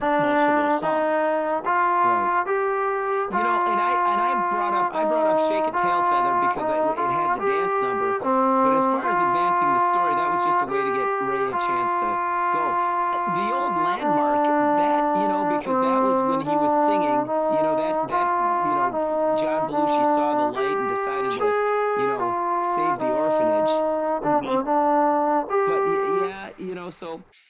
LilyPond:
\new Staff \with { instrumentName = "trombone" } { \time 4/4 \tempo 4 = 73 d'4 dis'4 f'4 g'4 | f'2 dis'4 f'4 | dis'8 f'8 g'4 c'4 f'4~ | f'4 g'4 f'2~ |
f'4 d'2 c'4 | d'4 dis'4 f'4 dis'4 | d'4 g'4 gis'4 f'4 | dis'4. d'16 c'16 d'4 g'4 | }